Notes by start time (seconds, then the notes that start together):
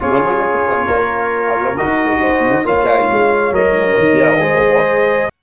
0.00 C#4 F4 G#4 C#5
0.86 A#3 A#4
1.76 D#4 F#4 D#5
2.20 C5
2.64 A#3 F4 C#5 F5
3.11 G#3
3.51 F#3 A#4 D#5
3.97 D#3
4.39 G#3 G#4 C5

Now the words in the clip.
Normalmente cuando hablamos de música y tecnología o robots,